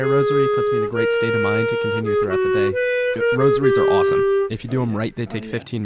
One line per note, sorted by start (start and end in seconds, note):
0.00 0.90 G#4
0.92 2.03 A#4
2.03 2.25 G#4
2.26 2.71 F#4
2.71 3.16 B4
3.17 3.37 A#4
3.37 3.59 G#4
3.60 4.50 G4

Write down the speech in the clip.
a rosary, puts me in a great state of mind to continue throughout the day. Uh, Rosaries are awesome. If you do Oh, them yeah. right, they Oh, take yeah. 15